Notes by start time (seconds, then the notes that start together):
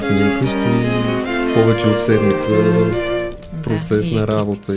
0.00 C#4 G#4 F5
0.43 G3 A#4 D#5
0.82 G#3 C4 G#4
1.06 F#4
1.25 A3 F4 F5
1.47 D#5
1.66 A#3 D5
2.07 D#3 G4 C5
2.49 F3 A3 F4
2.89 A#2 F3 D5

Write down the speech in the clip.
снимка стои повече от седмица процес да, на работа